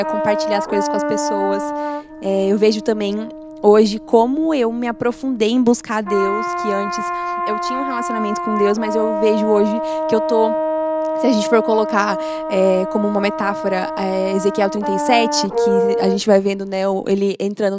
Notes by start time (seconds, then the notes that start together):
0.00 D#4
0.68 D4
2.03 D#4
6.06 F4
8.75 D#4
14.81 D4
15.52 A#3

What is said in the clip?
a compartilhar as coisas com as pessoas. É, eu vejo também hoje como eu me aprofundei em buscar Deus, que antes eu tinha um relacionamento com Deus, mas eu vejo hoje que eu tô se a gente for colocar é, como uma metáfora é, Ezequiel 37, que a gente vai vendo né, ele entrando